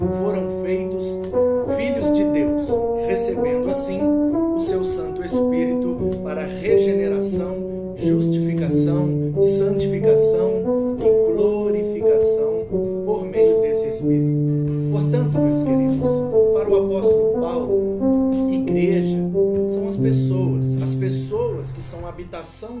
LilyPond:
\new Staff \with { instrumentName = "tuba" } { \time 4/4 \tempo 4 = 90 fis2 b8 cis'8 d'4 | ais4 b8 cis'8 d'8 e'8 fis'4 | b4 fis4 g4 fis4 | e4 d4 g4 a4 |
b8 a8 gis4 a4 fis4 | a4 d2 d'8 c'8 | b8 a8 g8 a8 b8 g8 c'4 | f4 g4 c2 | }